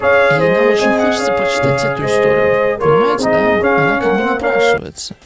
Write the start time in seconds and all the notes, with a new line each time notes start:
0.00 C#4 G#4 C#5 F5
0.37 G#3 C5 D#5
0.78 C4 D#5 G#5
0.99 F#5
1.18 C#4 C#5 F5
1.62 C#3
2.01 G#3 C5 D#5
2.77 A#3 F4 A#4 C#5
3.17 C4 D#4 G#4
3.23 D#5
3.60 C#4 F5
4.00 A#3 A#4 F#5
4.16 C4 C5
4.38 A#3 C#5 F5